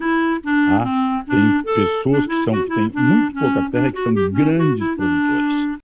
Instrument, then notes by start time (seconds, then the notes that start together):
clarinet
0.00 E4
0.43 D4
0.82 C4
1.26 D4
1.64 A4
2.10 D4
2.26 E4
2.50 F#4
2.67 E4
2.93 D4
3.32 C#4
3.70 D4
3.93 F#4
4.13 G4
4.30 C#4
4.56 F#4
4.77 E4
4.96 D4